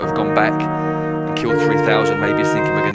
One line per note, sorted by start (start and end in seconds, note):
0.00 1.45 D#3
0.00 1.45 F#3
0.00 1.44 A#3
0.00 1.47 D#4
1.44 2.18 D3
1.44 2.18 A#3
1.44 2.18 F4
1.44 2.57 A#4
2.18 2.91 D#3
2.18 2.91 D#4
2.18 2.91 F#4
2.57 2.91 C5